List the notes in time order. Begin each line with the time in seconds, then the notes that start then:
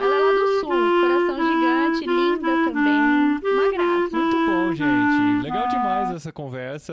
0.00 G4
0.67 F4
1.35 E4
2.03 F4
2.40 E4
2.71 D4
3.41 G4
3.74 F4
4.10 E4
4.76 D4
5.46 B3